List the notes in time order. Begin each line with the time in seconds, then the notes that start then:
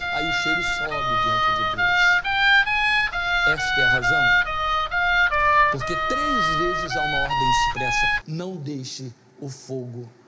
0.00 F5
0.90 D#5
1.77 F5
2.23 G5
2.65 G#5
3.12 F5
3.56 F#5
4.01 F5
4.45 D#5
4.90 F5
5.30 D5
5.80 D#5
6.89 F#5
7.29 A#5
7.76 G#5